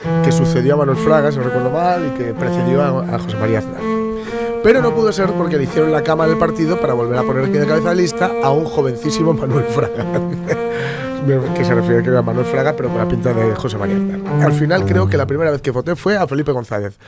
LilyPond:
\new Staff \with { instrumentName = "double bass" } { \time 4/4 \tempo 4 = 126 e2 a4 b4 | c'4 f2 c'4 | a4 ais4 dis4 f4 | ais4 a4 ais4 a8 g8 |
a4 ais2 a4 | ais4 f4 ais4 c'4 | f2 ais4 f4 | fis4 g4 d4 g,4 | }